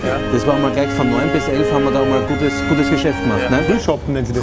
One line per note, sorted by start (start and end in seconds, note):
0.00 0.77 C4
0.00 0.76 D#4
0.00 3.05 G#4
0.00 0.76 D#5
0.76 1.52 C#4
0.76 1.53 C#4
0.76 1.53 F5
1.53 2.29 G#3
1.53 2.29 C4
1.53 2.28 D#5
2.28 3.82 C#4
2.28 3.06 C#4
2.28 3.03 F5
3.06 3.82 A#3
3.06 3.82 A#4
3.06 3.82 G5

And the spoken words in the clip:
Ja. Das war mal gleich von 9 bis 11 haben wir da mal gutes, gutes Geschäft gemacht. Ja. Ne? Frühshoppen nennen sie das.